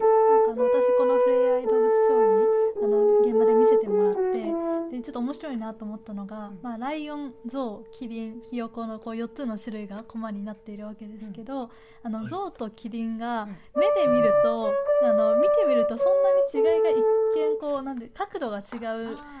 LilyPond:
\new Staff \with { instrumentName = "horn" } { \time 4/4 \tempo 4 = 109 a'4 b'2 a'4~ | a'4 gis'4 a'4 gis'8 fis'8 | e'4 a'2.~ | a'1~ |
a'1~ | a'1~ | a'4 d''4. cis''8 d''4~ | d''4 cis''4 a'2 | }